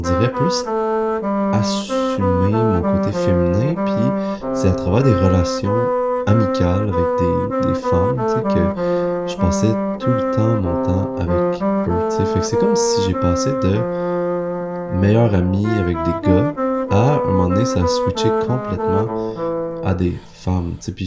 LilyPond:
\new Staff \with { instrumentName = "bassoon" } { \time 4/4 \tempo 4 = 96 c'8 b8 a4 g4 c'8 b8 | a8 g8 f4 g4 c4 | c'4 b4 c'4 b4 | c'8 b8 a8 g8 f4 g4 |
c'4 c4 f8 g8 a4 | ais4 c'4 f2~ | f4 f'8 e'8 d'8 c'8 b4 | c'8 b8 a8 gis8 a8 a,8 e4 | }